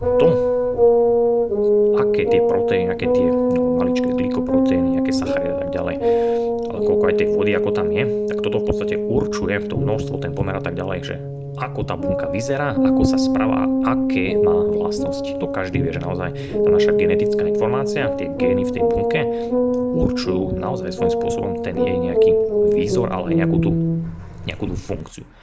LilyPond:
\new Staff \with { instrumentName = "tuba" } { \time 4/4 \tempo 4 = 80 b4 ais4 gis4 ais4 | b2 c'4 cis'4 | ais4 gis2.~ | gis4 cis2. |
cis'4 c'2 gis4 | cis'4 cis4 gis2 | cis'8 b8 ais4 b4 fis4 | ais4 b8 a8 gis8 fis8 e4 | }